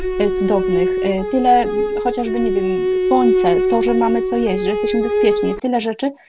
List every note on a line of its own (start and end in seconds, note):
0.00 1.11 F#4
1.17 2.25 G#4
2.25 4.46 F#4
4.46 5.57 G#4